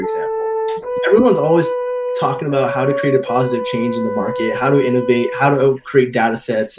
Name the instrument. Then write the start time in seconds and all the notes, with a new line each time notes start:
horn
0.00 A4
0.83 B4
2.48 C#5
3.25 B4